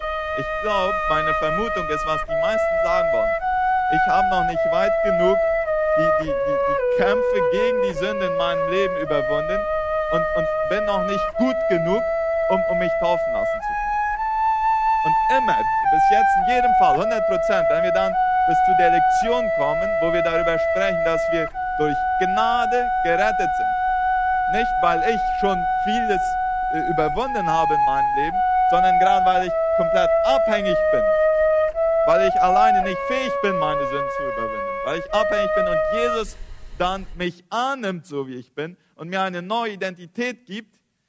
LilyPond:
\new Staff \with { instrumentName = "flute" } { \time 4/4 \tempo 4 = 53 dis''2 e''4 fis''4 | e''4 dis''8 cis''8 b'4 cis''4 | dis''2 e''2 | gis''8 a''4. g''8 fis''8 e''4 |
fis''4 e''2 fis''4~ | fis''1 | gis''4 fis''4 e''4 dis''4 | e''8 fis''8 cis''2 dis''4 | }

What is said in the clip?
Ich glaube, meine Vermutung ist, was die meisten sagen wollen. Ich habe noch nicht weit genug die, die, die, die Kämpfe gegen die Sünde in meinem Leben überwunden und, und bin noch nicht gut genug, um, um mich taufen lassen zu können. Und immer, bis jetzt in jedem Fall, 100 Prozent, wenn wir dann bis zu der Lektion kommen, wo wir darüber sprechen, dass wir durch Gnade gerettet sind. Nicht, weil ich schon vieles äh, überwunden habe in meinem Leben, sondern gerade weil ich komplett abhängig bin. Weil ich alleine nicht fähig bin, meine Sünden zu überwinden. Weil ich abhängig bin und Jesus dann mich annimmt, so wie ich bin, und mir eine neue Identität gibt,